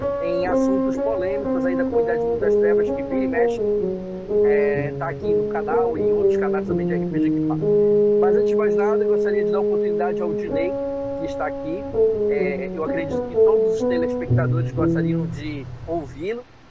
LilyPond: \new Staff \with { instrumentName = "tuba" } { \time 4/4 \tempo 4 = 126 cis'4 c'4 cis'4 c'4 | ais4 gis4 cis'8 c'8 ais8 gis8 | fis4 gis4 cis4 gis4 | ais8 gis8 g4 f4 dis4 |
gis1~ | gis2 cis'2~ | cis'4 a8 gis8 fis4 cis'8 b8 | a4 b4 b,4 e4 | }